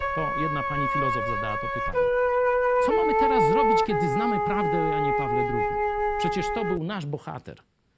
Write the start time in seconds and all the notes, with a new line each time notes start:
0.00 C#5
1.93 B4
2.89 A4
3.88 G#4